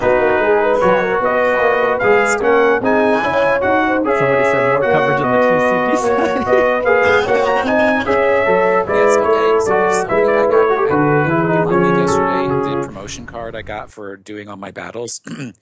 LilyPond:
<<
  \new Staff \with { instrumentName = "trumpet" } { \time 4/4 \tempo 4 = 149 b'2 cis''4 dis''4~ | dis''4 f''4 fis''4 gis''4~ | gis''4 fis''4 e''2 | fis''4 dis''2 cis''4 |
dis''4 f''4 fis''8 ais''8 gis''4 | e''2 d''4 cis''4 | d''4 e''8 d''8 cis''4 b'4~ | b'4 cis''4 a'4 gis'4 | }
  \new Staff \with { instrumentName = "horn" } { \time 4/4 fis'4 gis'8 b'4 ais'8 b'4~ | b'2 ais'4 gis'4 | cis''4. c''8 cis''2~ | cis''4 b'2 cis''4 |
b'2 cis''4 dis''4 | cis''2 b'4 a'4~ | a'4 b'4. a'4. | gis'2~ gis'8 fis'4 f'8 | }
  \new Staff \with { instrumentName = "trombone" } { \time 4/4 dis'2 fis'2~ | fis'4 gis'4 cis'4 dis'4 | e'4 fis'4 gis'2 | fis'1~ |
fis'4 gis'4 fis'4 dis'4 | gis'4 a'4 e'2 | fis'4 e'4. fis'16 g'16 fis'4 | e'8 dis'8 cis'2. | }
  \new Staff \with { instrumentName = "tuba" } { \time 4/4 b8 ais8 gis4 fis4 b4 | ais4 gis4 ais4 c'4 | cis'4 dis'4 cis'2 | ais4 b2 ais4 |
b4 ais8 gis8 ais4 c'4 | cis'4 fis4 gis4 a4 | fis4 gis4 a4 d4 | e4 f4 fis4 cis4 | }
>>